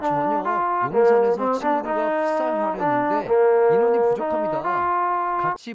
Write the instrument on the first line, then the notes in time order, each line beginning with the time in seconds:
trombone
0.00 D4
0.44 F4
0.92 A#3
1.37 C4
1.60 D4
1.84 D#4
2.78 D4
3.26 A#3
4.18 D#4
4.63 F4